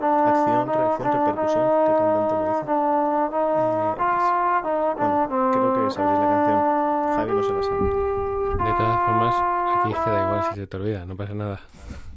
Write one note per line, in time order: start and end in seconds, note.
0.00 0.66 D4
0.66 0.99 D#4
1.02 1.35 D4
1.35 2.65 D#4
2.65 3.31 D4
3.31 3.97 D#4
3.98 4.63 F4
4.63 4.96 D#4
4.97 5.29 D4
5.29 5.95 C4
5.95 7.27 D4
7.27 8.58 G4
8.58 9.90 F4
9.92 10.55 E4